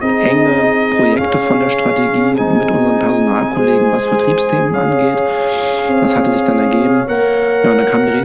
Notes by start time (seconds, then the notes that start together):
0.00 C4 D#4 G#4 D#5
1.16 C#4 F5
2.36 C4 D#4 G#5
3.53 G#3 G#4 C5
4.72 C#4 C#5 F5
5.87 C4
7.07 A#3 A#4 F#5